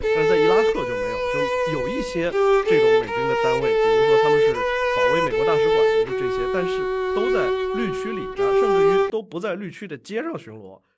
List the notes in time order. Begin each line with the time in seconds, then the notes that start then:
0.02 A4
0.74 B4
2.31 G4
2.65 A4
3.07 A#4
3.61 A4
4.54 B4
5.30 A4
6.08 F#4
8.35 G4